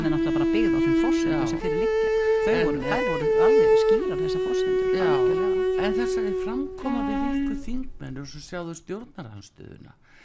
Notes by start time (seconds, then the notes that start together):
0.00 E4
1.61 A4
2.81 B4
3.21 A4
3.99 F#4
6.82 C#4